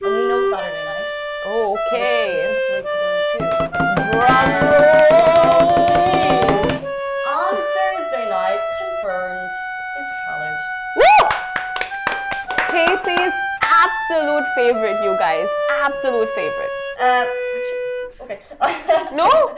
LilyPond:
\new Staff \with { instrumentName = "clarinet" } { \time 4/4 \tempo 4 = 106 g'4 d''2 e''8 d''8 | c''4 d''4 e''8 f''8 g''4 | fis''4 e''4 d''2 | cis''4 d''4 e''2 |
fis''1~ | fis''4 g''4 fis''4 g''4 | a''4 fis''4 e''4 d''4 | cis''2 b'2 | }